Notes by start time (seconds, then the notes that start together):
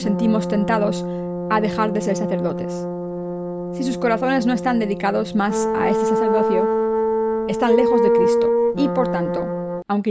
0.00 F3
5.47 A3
7.64 A#3
8.73 F3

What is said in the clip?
sentimos tentados a dejar de ser sacerdotes. Si sus corazones no están dedicados más a este sacerdocio, están lejos de Cristo y, por tanto, aunque